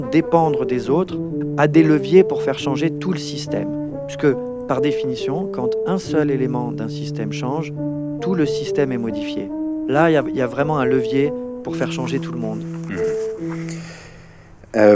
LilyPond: \new Staff \with { instrumentName = "tuba" } { \time 4/4 \tempo 4 = 139 c'8 b8 a8 g8 f8 e8 d4 | g4 a4 d2 | d'4 cis'4 b4 a4 | g4 a4 d2~ |
d2 d'4 ais8 a8 | g4 d'4 dis'4 e'8 dis'8 | cis'8 b8 a4 b4 e4~ | e2 a4 e4 | }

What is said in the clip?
dépendre des autres, a des leviers pour faire changer tout le système. Puisque par définition, quand un seul élément d'un système change, tout le système est modifié. Là, il y a- vraiment un levier pour faire changer tout le monde. Mhm. Euh,